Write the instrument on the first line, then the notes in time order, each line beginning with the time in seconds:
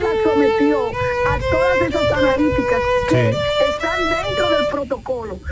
violin
0.00 A4
0.92 B4
1.40 C5
1.91 D5
2.14 C5
2.37 B4
3.31 D5
3.79 E5
4.23 D5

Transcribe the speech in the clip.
la sometió a todas esas analíticas que están dentro del protocolo.